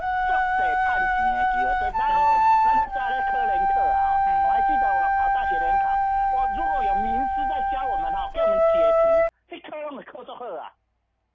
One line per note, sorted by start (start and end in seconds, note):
0.00 1.90 F#5
1.93 2.85 A5
2.85 8.32 G5
8.34 9.29 E5